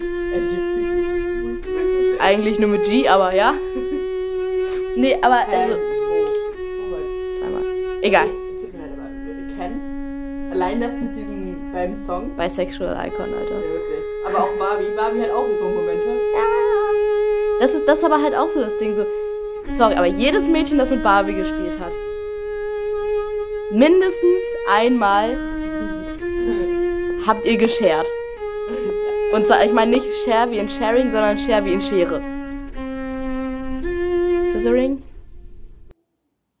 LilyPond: \new Staff \with { instrumentName = "viola" } { \time 4/4 \tempo 4 = 55 f'4. fis'8 gis'4 fis'4~ | fis'4 gis'4 fis'2 | cis'1 | gis'1~ |
gis'2 cis'4 dis'4 | gis'2 ais'4 dis'4 | f'4 ais'4 gis'2 | cis'2 c'4 f'4 | }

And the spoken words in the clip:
LGBTQ. Eigentlich nur mit G, aber ja. nee, aber also. Wo? Wo war Zweimal. Egal. Okay, es tut mir leid, aber Ken, allein das mit diesem beim Song, Bisexual Icon, Alter. ja wirklich. Aber auch Barbie, Barbie hat auch ihre Momente. Das ist das ist aber halt auch so das Ding so. Sorry, aber jedes Mädchen, das mit Barbie gespielt hat, mindestens einmal habt ihr geshared. Und zwar, ich meine nicht share wie in sharing, sondern share wie in Schere. Scissoring?